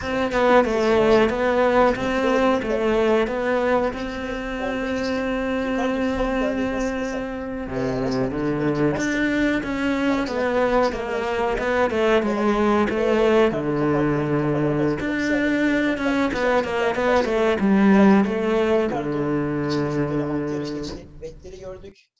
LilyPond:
\new Staff \with { instrumentName = "cello" } { \time 4/4 \tempo 4 = 92 c'8 b8 a4 b4 c'4 | a4 b4 c'2~ | c'2.~ c'8. c16~ | c8. d4 d'4 cis'4 b16~ |
b8. ais4 b8 a8 gis4 a16~ | a8. d2~ d16 d'4~ | d'8 cis'8 b8 ais8 b8 a8 g4 | a4 d2. | }